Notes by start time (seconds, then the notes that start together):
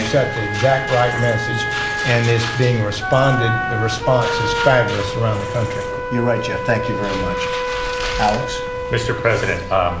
0.00 G#4
2.99 F#4
4.00 A#4
4.97 B4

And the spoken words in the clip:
set the exact right message, and it's being responded. The response is fabulous around the country. You're right, Jeff. Thank you very much. Alex? Mr. President, um,